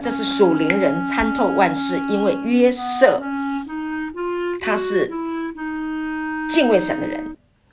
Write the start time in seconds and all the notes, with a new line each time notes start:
0.00 C#4
2.74 B3
3.18 C#4
3.65 D#4
4.13 F4
4.59 F#4
5.07 E4
5.53 D#4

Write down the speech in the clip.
这是属灵人参透万事，因为约瑟。他是敬畏神的人